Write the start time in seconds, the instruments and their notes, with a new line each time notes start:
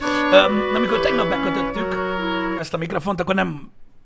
0.00 bassoon B3, clarinet D4, oboe C#5, flute D5
0.43 clarinet F#4, oboe B4
0.86 bassoon E3, clarinet G4, flute C#5
1.28 clarinet C#4
1.74 bassoon F#3, clarinet F#4, oboe A#4
2.17 clarinet E4